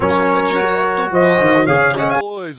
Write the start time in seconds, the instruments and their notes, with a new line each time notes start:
0.00 tuba F#3, trombone C#4, horn A#4, trumpet C#5
0.54 trombone F#4
1.11 tuba F3, horn C5, trumpet D#5
1.40 tuba D#3
1.65 tuba C#3, trombone G#4, horn C#5, trumpet F5
1.95 trombone C#4, horn D#5, trumpet F#5
2.09 horn F5, trumpet G#5